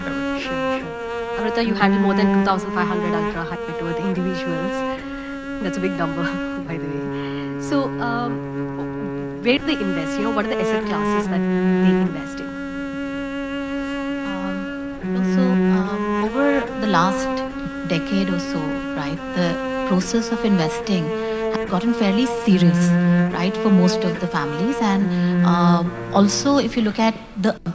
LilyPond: \new Staff \with { instrumentName = "cello" } { \time 4/4 \tempo 4 = 72 cis'8 c'8 ais4 g4 gis4 | ais4 c'4 cis'2 | cis2.~ cis8 cis'8~ | cis'8 a8 gis8 fis4 cis'4.~ |
cis'2 fis4 gis8 ais8 | c'4 cis'2 c'4 | ais4 a4 ais4 f4 | a4 ais4 f4 ais,4 | }